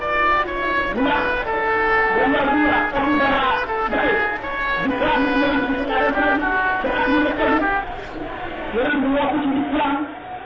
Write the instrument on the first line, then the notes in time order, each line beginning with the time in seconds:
oboe
0.00 D5
0.46 C#5
0.96 B4
1.45 A4
2.45 G#4
2.94 C#5
3.41 B4
3.67 A4
3.90 G#4
4.42 C#5
4.89 B4
5.87 A4
6.13 G4
6.40 F#4
6.85 B4
7.37 A4
7.60 G4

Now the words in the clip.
du am dara di ci ko ci islam